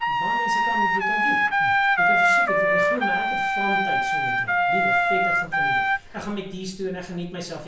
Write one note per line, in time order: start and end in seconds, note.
0.00 1.00 A#5
1.00 1.50 G#5
1.51 1.97 G5
1.97 2.47 F5
2.47 2.97 D5
3.00 4.47 G5
4.47 5.47 F5
5.51 6.01 G5